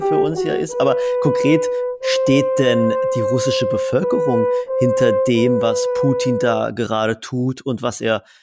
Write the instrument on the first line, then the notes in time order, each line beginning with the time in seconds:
horn
0.00 G4
0.35 F#4
0.68 B4
2.00 C5
3.99 B4
4.66 C5
5.34 B4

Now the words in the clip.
für uns ja ist, aber konkret steht denn die russische Bevölkerung hinter dem, was Putin da gerade tut und was er